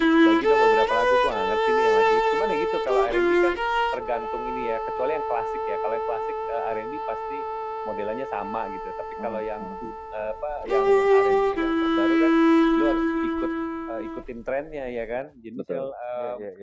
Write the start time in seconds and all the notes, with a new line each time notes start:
0.00 E4
0.42 A4
0.87 B4
1.31 A4
2.86 G4
3.12 F4
3.56 A#4
3.98 A4
10.69 G4
11.55 E4